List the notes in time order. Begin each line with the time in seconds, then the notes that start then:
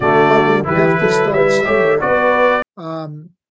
0.00 D3 A3 F#4 D5
0.64 E3 E4 G4 B4
0.99 F#3 A4
1.32 G3 B4 E5
1.64 A3 G4 C#5
2.00 B3 F#4 B4 D5